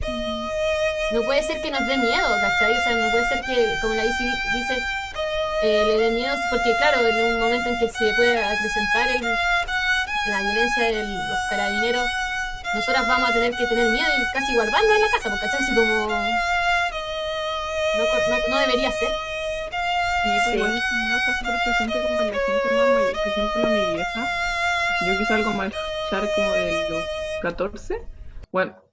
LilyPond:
\new Staff \with { instrumentName = "violin" } { \time 4/4 \tempo 4 = 70 dis''2 f''2 | g''2 dis''4 f''4~ | f''4~ f''16 fis''8 gis''4 f''8 fis''8 gis''16~ | gis''8. fis''2 f''4 fis''16~ |
fis''8. gis''4 fis''4 f''4 dis''16~ | dis''2. f''4 | fis''4 f''8 dis''8 cis''4 dis''4 | f''2 dis''2 | }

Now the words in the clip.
No puede ser que nos dé miedo, ¿cachai? O sea, no puede ser que, como la bici dice, eh, le dé miedo, porque claro, en un momento en que se puede acrecentar el, la violencia de los carabineros, nosotras vamos a tener que tener miedo y casi guardarnos en la casa, porque ¿cachai? Así como... No, no, debería ser. Sí, pues igual ese miedo está súper presente como en la gente más mayor. Por ejemplo, mi vieja, yo que salgo a marchar como de los 14, bueno,